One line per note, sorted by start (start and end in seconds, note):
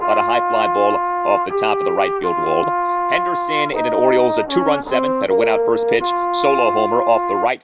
0.00 1.49 F4
1.49 2.23 G4
2.23 3.73 F4
3.74 4.47 D#4
4.47 4.85 C#4
4.89 5.26 C4
5.26 5.99 A#3
5.99 7.48 F4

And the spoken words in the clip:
on a high fly ball off the top of the right field wall. Henderson in an Orioles a two run seventh had a win out first pitch solo homer off the right